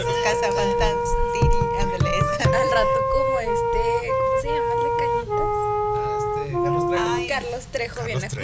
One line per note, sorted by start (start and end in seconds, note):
0.00 2.00 A#4
2.00 2.41 D5
2.43 3.42 C5
3.42 4.03 A#4
4.06 4.43 C5
4.43 5.24 A#4
5.25 6.47 G#4
6.48 7.29 F4